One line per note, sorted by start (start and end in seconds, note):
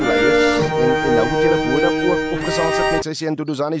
0.00 0.60 A#3
0.00 0.61 D4
0.00 2.42 A#4
0.00 0.60 F5
0.60 2.40 D#3
0.60 2.43 D#4
0.60 2.40 G5
2.40 3.02 D#4
2.40 3.02 G4
2.40 3.02 D#5
2.40 3.00 A#5